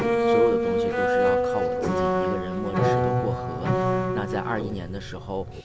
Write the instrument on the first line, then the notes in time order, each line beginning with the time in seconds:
double bass
0.00 A#3
0.91 B3
1.85 F#3
2.78 B2
3.65 F#3